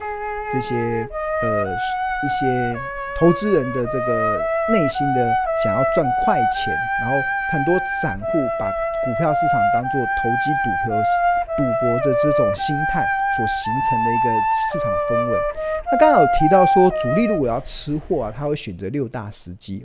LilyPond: \new Staff \with { instrumentName = "flute" } { \time 4/4 \tempo 4 = 110 gis'2 dis''4 fis''4~ | fis''4 cis''2 dis''4 | e''4 fis''4 e''4 fis''4 | g''2. e''4~ |
e''4 f''4 g''2 | f''4 e''4 d''4 g''4~ | g''4 a''2 d''4~ | d''8 dis''8 f''4 g''4 dis''4 | }